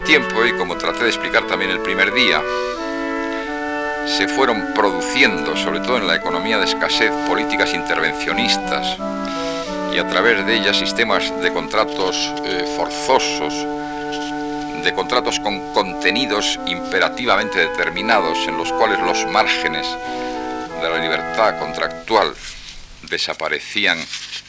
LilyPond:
<<
  \new Staff \with { instrumentName = "flute" } { \time 4/4 \tempo 4 = 87 cis''4 e''4 cis''4 d''4 | e''4 fis''2. | e''2 fis''2 | g''8 fis''8 e''4 d''8 e''4.~ |
e''4 fis''2.~ | fis''1~ | fis''4 gis''4 a''4 g''4 | fis''2 e''2 | }
  \new Staff \with { instrumentName = "oboe" } { \time 4/4 a'4 b'4. a'8 b'4 | a'2. b'4~ | b'4 a'2. | b'4 e'4 a'4 b'4 |
a'1~ | a'1~ | a'4 b'4 a'4 b'4~ | b'4. a'8 gis'2 | }
  \new Staff \with { instrumentName = "clarinet" } { \time 4/4 fis'4 e'2 fis'4 | e'4 d'2.~ | d'4 cis'4 d'2~ | d'4 cis'4 d'2 |
cis'4 d'2.~ | d'1~ | d'2 e'2~ | e'4 dis'4 b2 | }
  \new Staff \with { instrumentName = "bassoon" } { \time 4/4 fis4 gis4 a4 b4 | cis'4 d'4. cis'8 b8 a8 | g4 a4 d2 | g8 fis8 g8 e8 fis4 g4 |
a4 d2.~ | d2. d'4 | c'4 b4 c'4 b8 a8 | b4 b,4 e2 | }
>>